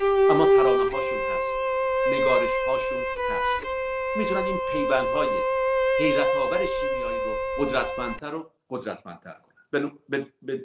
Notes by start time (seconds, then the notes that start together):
0.00 G4
0.92 C5
3.16 B4
3.63 C5